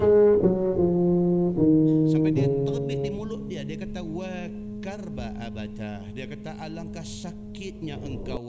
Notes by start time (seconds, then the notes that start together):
0.00 G#3
0.41 F#3
0.77 F3
1.57 D#3
2.35 C#3
3.12 G#3